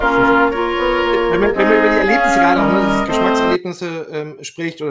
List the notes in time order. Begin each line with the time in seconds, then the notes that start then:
0.00 A#3 C#4 F4 A#4
0.49 F4 A#4 C#5
0.77 B3
1.03 A#3
1.53 C4 D#4 G#4 D#5
2.06 C#4 F5
2.55 G3 A#4 D#5
3.07 A3 C4 C5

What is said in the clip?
aufwacht. Wenn man, wenn man über die Erlebnisse gerade auch, ne, dieses Geschmackserlebnisse ähm, spricht oder